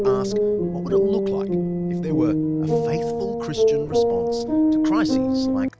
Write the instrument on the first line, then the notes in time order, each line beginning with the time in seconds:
tuba
0.00 G3
0.30 G#3
0.58 F3
0.89 G3
1.48 F3
2.08 D#3
2.67 A#3
3.56 A3
3.91 A#3
4.48 D#4
5.08 C4